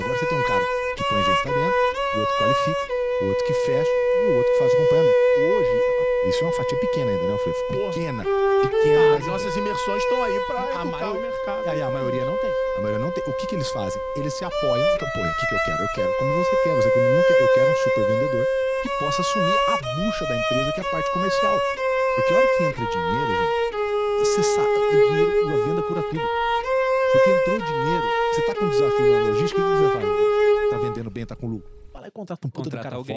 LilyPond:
\new Staff \with { instrumentName = "violin" } { \time 4/4 \tempo 4 = 62 b'4 cis''8 b'8 cis''4 b'4~ | b'1~ | b'8 g'8 a'8 b'2 c''8~ | c''2. d''8 e''8~ |
e''8 c''2. cis''8~ | cis''8 dis''4 cis''4 c''4 ais'8~ | ais'8 gis'2~ gis'8 ais'8 c''8~ | c''8 ais'4 gis'4 g'8 gis'4 | }